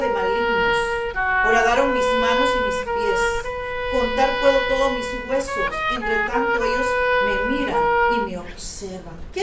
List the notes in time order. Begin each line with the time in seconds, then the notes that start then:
0.00 A#4
1.14 F#4
1.73 B4
2.85 A#4
3.44 B4
5.46 C#5
5.70 D#5
6.01 G#4
6.32 A#4
6.59 B4
7.72 A#4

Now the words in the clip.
de malignos, horadaron mis manos y mis pies. Contar puedo todos mis huesos, entre tanto ellos me miran y me observan. ¿Qué